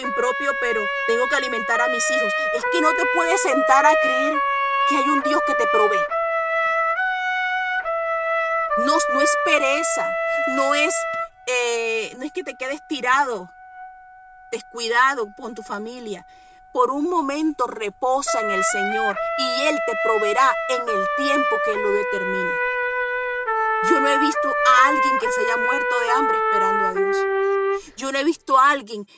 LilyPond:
\new Staff \with { instrumentName = "trumpet" } { \time 4/4 \tempo 4 = 69 cis''2 dis''4 b'4 | dis''4 cis''4 d''4 e''4 | fis''4 e''4 d''4 e''4~ | e''4 fis''2.~ |
fis''1~ | fis''4 e''8 fis''16 g''16 e''2 | d''4 b'2 a'4 | d''8 c''8 b'4 a'4 g'4 | }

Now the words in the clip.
impropio, pero tengo que alimentar a mis hijos. Es que no te puedes sentar a creer que hay un Dios que te provee. No, no es pereza, no es, eh, no es que te quedes tirado, descuidado con tu familia. Por un momento reposa en el Señor y Él te proveerá en el tiempo que Él lo determine. Yo no he visto a alguien que se haya muerto de hambre esperando a Dios. Yo no he visto a alguien